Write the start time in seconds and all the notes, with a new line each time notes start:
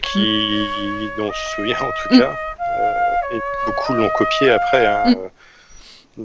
0.02 C#5
1.27 D#5
2.58 F5
3.22 C#5
3.84 D#5
4.46 F5